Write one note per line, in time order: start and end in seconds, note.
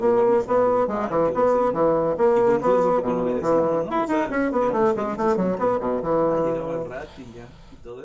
0.00 0.43 A#3
0.47 0.87 B3
0.87 1.09 G#3
1.09 1.31 E3
1.34 1.73 B3
1.73 2.15 E3
2.17 2.60 A#3
2.61 3.02 B3
3.02 3.41 B2
3.41 3.83 E3
3.90 4.07 E4
4.07 4.29 D#4
4.30 4.51 C#4
4.52 4.72 B3
4.72 4.93 A3
4.96 5.17 G#3
5.17 5.36 A3
5.36 5.58 F#3
5.58 5.80 B3
5.80 6.01 B2
6.02 6.88 E3